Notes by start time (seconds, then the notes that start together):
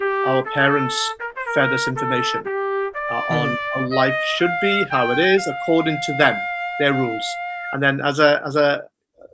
0.00 G4
0.44 A4
1.20 A#4
1.35 C5
1.45 A#4
1.96 A4
2.45 G4
2.94 D5
3.90 D#5
4.39 F5
4.89 G5
5.37 F5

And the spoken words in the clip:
Our parents fed us information uh, on how life should be, how it is, according to them, their rules. And then as a as a